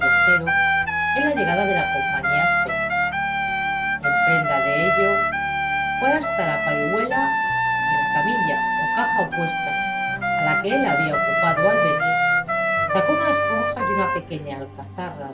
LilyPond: \new Staff \with { instrumentName = "trumpet" } { \time 4/4 \tempo 4 = 135 f''4 g''4 gis''4 g''4~ | g''4 f''4 e''8 f''8 g''4~ | g''4 f''4 e''2 | g''2 e''2 |
a''1~ | a''4 g''2 f''4 | g''8 f''8 e''4 d''4 f''4 | e''4 d''2 c''4 | }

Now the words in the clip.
viajero en la llegada de la compañía espera. En prenda de ello, fue hasta la parihuela y en la camilla o caja opuesta a la que él había ocupado al venir, sacó una esponja y una pequeña alcazarra